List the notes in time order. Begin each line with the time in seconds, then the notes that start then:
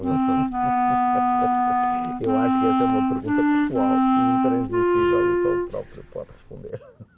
0.00 C4
0.49 B3
2.22 C4
3.23 D4
3.70 C4
4.69 F4